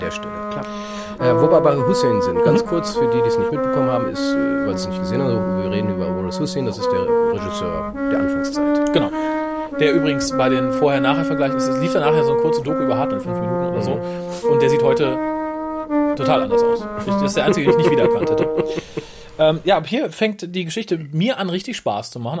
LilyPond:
\new Staff \with { instrumentName = "bassoon" } { \time 4/4 \tempo 4 = 102 gis2 e4 b4 | ais8 gis8 ais4 c'4 cis'4 | fis2.~ fis8 b8 | ais8 gis4 cis'4 d'4 dis'8~ |
dis'8 cis'4 c'4 cis'4 c'8~ | c'8 ais4 c'4 f4.~ | f8 ais4 dis'4. d'8 c'8 | ais8 gis8 g8 gis8 ais4 dis4 | }